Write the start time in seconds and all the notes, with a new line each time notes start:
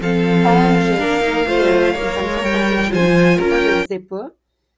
0.00 F3 C4 A4 F5
0.97 A#3 D4 A#4
1.20 D#4
1.47 A3 F4 C5
1.92 A#3 A#4 C#5
2.20 G#3
2.42 G3 G5
2.89 F3 F4 C5 G#5
3.36 C#4 A#4
3.50 G5